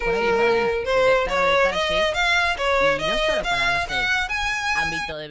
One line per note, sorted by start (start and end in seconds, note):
0.00 0.85 A#4
0.85 1.27 C5
1.29 1.71 C#5
1.72 2.14 D#5
2.14 2.56 F5
2.57 2.99 C#5
2.99 3.41 D#5
3.44 3.86 F5
3.88 4.28 F#5
4.28 5.12 G#5